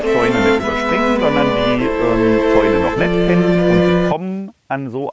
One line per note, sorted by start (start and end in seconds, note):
0.00 0.59 A3
0.00 0.61 C4
0.00 0.62 A4
0.06 0.30 E5
0.30 0.59 F5
0.59 1.78 G#3
0.59 1.79 B3
0.59 1.77 B4
0.59 1.18 E5
1.19 1.78 D5
1.77 2.95 A3
1.77 2.97 E4
1.77 3.53 A4
1.77 2.96 C5
2.95 4.12 F3
2.95 4.12 F4
2.95 4.12 D5
3.57 4.12 B4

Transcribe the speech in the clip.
Zäune nicht überspringen, sondern die ähm, Zäune noch nicht kennen und sie kommen an so